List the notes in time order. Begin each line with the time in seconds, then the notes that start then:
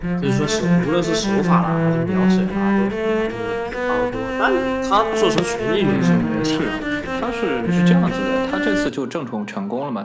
0.02 F3
0.24 G3
0.44 A3
0.63 F3
0.84 A#3
1.04 A3
1.23 G3
1.42 F3
1.66 E3
2.06 F#3
2.51 G3
2.91 A3
3.30 A#3
3.73 B3
4.13 C4
4.99 A3
5.38 A#3
5.59 A3
5.79 G3
5.99 F3
6.21 D#3
6.62 D#4
6.82 D4
7.06 C4
7.23 A#3
7.66 F3
8.10 C4
8.49 D4